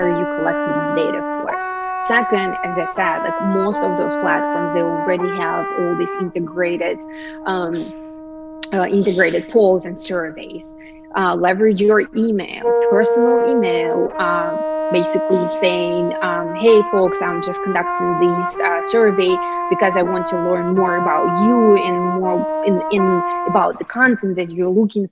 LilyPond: \new Staff \with { instrumentName = "trombone" } { \time 4/4 \tempo 4 = 81 d'2 fis'2 | e'4 d'2 g'4~ | g'8 dis'2.~ dis'8~ | dis'1~ |
dis'4 ais2 dis'4~ | dis'2~ dis'8 f'8 g'4 | f'4 g'4 f'4 e'4 | f'2 dis'4 f'4 | }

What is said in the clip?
are you collecting this data for? Second as i said like most of those platforms they already have all these integrated um, uh, integrated polls and surveys. Uh, leverage your email personal email uh, basically saying, um, hey, folks, I'm just conducting this uh, survey because I want to learn more about you and more in, in about the content that you're looking